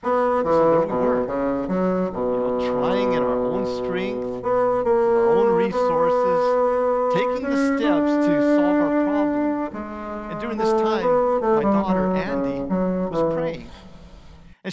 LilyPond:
\new Staff \with { instrumentName = "bassoon" } { \time 4/4 \tempo 4 = 142 b4 e4 b,4 cis4 | fis4 b,2.~ | b,2~ b,8 b4 ais8~ | ais4. b2~ b8~ |
b4. cis'4 d'4.~ | d'2. gis4~ | gis4 a4 b4 a8 g8 | fis4 cis4 fis4 e4 | }